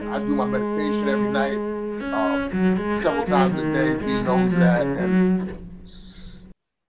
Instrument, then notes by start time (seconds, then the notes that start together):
cello
0.00 G#3
2.00 C#4
2.52 F#3
2.77 G#3
3.03 A#3
3.26 F#3
3.50 D#3
4.00 G#3
4.26 F#3
4.50 F3
4.78 C#3
4.97 F#3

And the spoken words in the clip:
I do my meditation every night, um, several times a day. B knows that, and